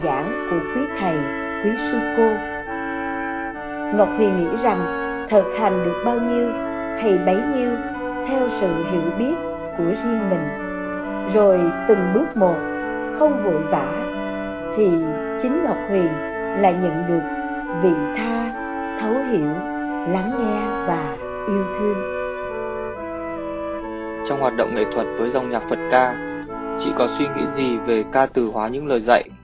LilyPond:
<<
  \new Staff \with { instrumentName = "flute" } { \time 4/4 \tempo 4 = 68 d''4 e''4 fis''4 g''4 | fis''2 d''4 e''4 | fis''2 e''2 | d''8 e''4. b'4 d''4 |
e''2. fis''4 | g''2 fis''2 | d''2 e''8 d''8 cis''4 | b'2 a'2 | }
  \new Staff \with { instrumentName = "oboe" } { \time 4/4 a'1~ | a'8 b'8 cis''4 b'4. a'8~ | a'4 b'2 a'4~ | a'8 b'8 g'4 fis'4 b'4~ |
b'4 a'2. | b'4 a'4. b'8 cis''4 | b'2. a'4~ | a'4 gis'4 e'2 | }
  \new Staff \with { instrumentName = "clarinet" } { \time 4/4 fis'4 e'4 d'4 e'4 | d'4 cis'4 fis'4 e'4 | d'2. cis'4 | d'4 cis'4 d'2~ |
d'4 cis'8 d'8 e'8 cis'8 d'4~ | d'4 e'4 d'4 cis'4 | fis'2 e'2 | fis'4 e'8 d'8 cis'2 | }
  \new Staff \with { instrumentName = "bassoon" } { \time 4/4 d'4 cis'4 d'4 cis'4 | d'4 ais4 b4 cis'4 | d'8 cis'8 b8 a8 g8 e8 a8 g8 | fis8 g8 fis8 e8 d8 a8 g8 fis8 |
g8 e8 a8 b8 cis'8 a8 d'8 cis'8 | b4 cis'4 d'4 ais4 | b4. a8 gis4 a4 | d4 e4 a,2 | }
>>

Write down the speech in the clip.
giảng của quý thầy, quý sư cô. Ngọc Huyền nghĩ rằng thực hành được bao nhiêu hay bấy nhiêu theo sự hiểu biết của riêng mình rồi từng bước một không vội vã thì chính ngọc huyền lại nhận được vị tha thấu hiểu lắng nghe và yêu thương trong hoạt động nghệ thuật với dòng nhạc Phật ca, chị có suy nghĩ gì về ca từ hóa những lời dạy,